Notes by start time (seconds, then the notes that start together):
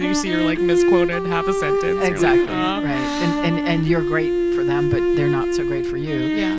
0.00 D4
0.26 D#4
0.56 F4
1.11 G4
2.18 F4
2.48 D#4
2.73 D4
3.86 F4
6.06 D#4